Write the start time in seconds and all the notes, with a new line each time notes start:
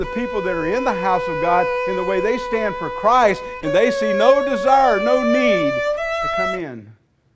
0.02 B4
3.63 C#5
4.83 D5
5.97 E5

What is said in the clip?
the people that are in the house of God in the way they stand for Christ, and they see no desire, no need to come in